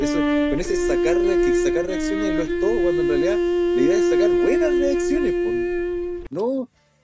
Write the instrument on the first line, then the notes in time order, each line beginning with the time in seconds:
viola
0.00 D4
0.65 F4
1.88 D#4
2.47 F4